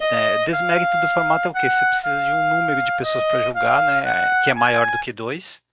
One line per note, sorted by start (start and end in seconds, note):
0.00 0.50 D#5
0.51 1.52 F5
1.53 2.02 F#5
2.02 3.02 F5
3.02 3.52 D#5
3.53 4.03 F5
4.03 4.54 F#5
4.54 5.04 G#5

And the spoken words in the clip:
Né? Desmérito do formato é o quê? Você precisa de um número de pessoas para jogar, né? Que é maior do que dois.